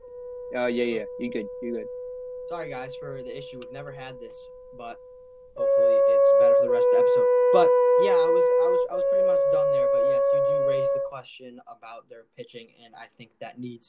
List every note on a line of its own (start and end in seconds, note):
0.00 5.56 B4
5.56 6.67 C#5
6.67 8.89 B4
8.90 11.12 C#5